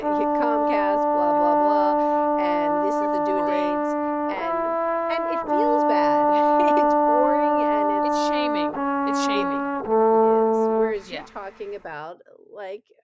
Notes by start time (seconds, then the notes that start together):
0.00 D4
4.38 E4
5.45 D4
8.75 C#4
9.86 A3